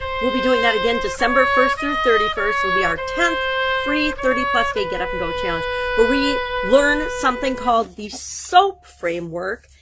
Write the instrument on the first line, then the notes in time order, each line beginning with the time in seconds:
oboe
0.00 C5
1.18 C#5
1.77 D#5
2.36 C#5
2.96 C5
4.17 C#5
4.74 B4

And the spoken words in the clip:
We'll be doing that again December 1st through 31st. It'll be our 10th free 30 plus day Get Up and Go Challenge where we learn something called the SOAP framework.